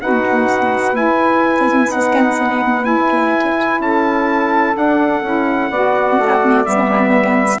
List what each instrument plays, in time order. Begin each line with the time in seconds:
0.00 bassoon D#4, saxophone F#4 B4, trumpet F#5
0.94 bassoon E4, saxophone E4, trumpet G#5
1.88 saxophone B3, bassoon D#4, trumpet F#5
2.83 saxophone E4, bassoon E4, trumpet G#5
3.80 bassoon C#4, saxophone A4, trumpet A5
4.73 saxophone D4, bassoon D4, trumpet F#5
5.23 bassoon C#4, saxophone E4
5.69 bassoon B3, saxophone F#4 D5
6.18 bassoon A3
6.64 bassoon G3, saxophone B3, trumpet E5
7.10 saxophone B4